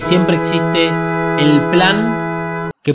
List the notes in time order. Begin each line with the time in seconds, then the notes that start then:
0.00 E3 E4 G#4 B4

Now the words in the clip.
siempre existe el plan que